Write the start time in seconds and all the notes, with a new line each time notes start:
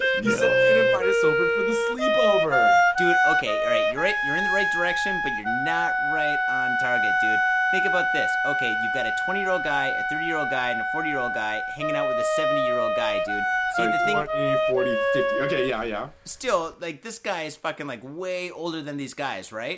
0.00 C5
0.25 A#4
0.39 C5
0.99 A#4
1.98 D#5
2.49 F5
2.94 F#5
3.44 D#5
3.95 G#5
5.43 F#5
11.79 D#5
13.26 F#5
13.73 F5
14.26 D#5
14.74 C#5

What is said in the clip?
You said you'd No. invite us over for the sleepover. Dude, okay, all right, you're right. You're in the right direction, but you're not right on target, dude. Think about this. Okay, you've got a 20 year old guy, a 30 year old guy, and a 40 year old guy hanging out with a 70 year old guy, dude. See, Like the thing, 40, 50. Okay, yeah, yeah. still, like, this guy is fucking, like, way older than these guys, right?